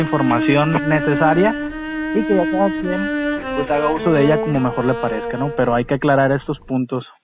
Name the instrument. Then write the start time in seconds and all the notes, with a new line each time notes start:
cello
0.00 D#4
0.57 D4
1.70 D#4
2.84 D4
3.42 C4
3.67 A#3
3.97 A3
4.56 A#3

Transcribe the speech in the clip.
información necesaria y que ya cada quien pues haga uso de ella como mejor le parezca, ¿no? Pero hay que aclarar estos puntos